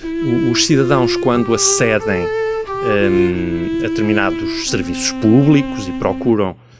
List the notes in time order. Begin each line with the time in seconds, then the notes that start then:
0.02 E4
0.68 F4
1.32 G4
1.99 A4
2.66 G4
2.99 F4
3.34 E4
4.66 C4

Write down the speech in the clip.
os cidadãos, quando acedem um, a determinados serviços públicos e procuram,